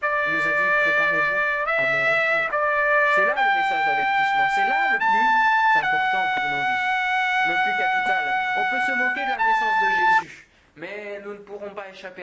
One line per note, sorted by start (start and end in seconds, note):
0.02 1.66 D5
1.66 2.49 E5
2.51 3.34 D5
3.35 5.00 G5
5.00 5.82 A5
5.82 9.15 F#5
9.15 9.36 G5
9.38 10.22 A5